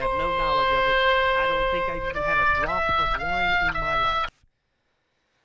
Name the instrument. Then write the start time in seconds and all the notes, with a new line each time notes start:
oboe
0.00 C5
2.14 D5
2.67 E5
3.18 F5
3.74 E5